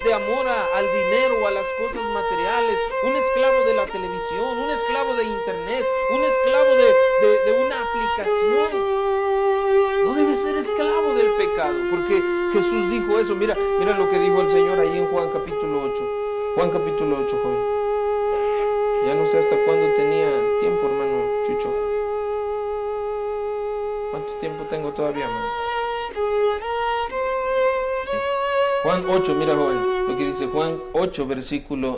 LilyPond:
\new Staff \with { instrumentName = "violin" } { \time 4/4 \tempo 4 = 62 c''2 ais'4 c''4 | ais'2 c''2 | ais'8 gis'8 g'2 gis'4 | f'2 g'2 |
gis'1~ | gis'1~ | gis'2 ais'4 gis'8 ais'8 | c''4 cis''4 fis'2 | }